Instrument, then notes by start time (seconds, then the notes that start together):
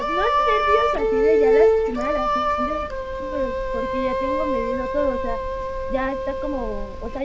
viola
0.00 D5
0.98 A4
1.94 D5
2.90 C5